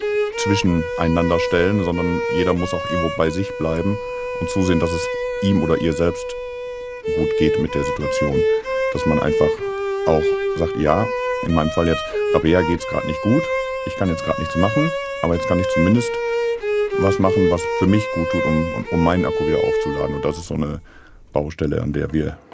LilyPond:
\new Staff \with { instrumentName = "violin" } { \time 4/4 \tempo 4 = 94 gis'8 ais'8 b'2 ais'4 | cis''4 b'2.~ | b'2. a'4 | b'8 c''8 a'8 c''8 b'8 a'8 g'4~ |
g'4 b'4 dis''4 gis'8 ais'8 | c''2 cis''2 | c''4 ais'4 gis'8 g'8 a'8 ais'8 | c''4. ais'8 a'2 | }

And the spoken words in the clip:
zwischeneinander stellen, sondern jeder muss auch irgendwo bei sich bleiben und zusehen, dass es ihm oder ihr selbst gut geht mit der Situation. Dass man einfach auch sagt, ja, in meinem Fall jetzt, Rabea geht es gerade nicht gut, ich kann jetzt gerade nichts machen, aber jetzt kann ich zumindest was machen, was für mich gut tut, um, um meinen Akku wieder aufzuladen. Und das ist so eine Baustelle, an der wir